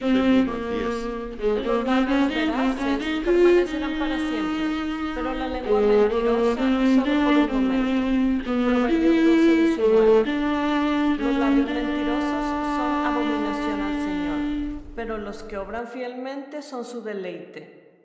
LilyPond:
\new Staff \with { instrumentName = "viola" } { \time 4/4 \tempo 4 = 130 c'4 ais2 gis8 ais8 | c'8 cis'8 dis'8 c'8 cis'8 dis'8 f'4 | dis'1~ | dis'16 gis4 ais4 c'4 d'8.~ |
d'16 c'2 b4 e'8.~ | e'4~ e'16 a4 d'4.~ d'16~ | d'16 cis'4 d'2~ d'8.~ | d'1 | }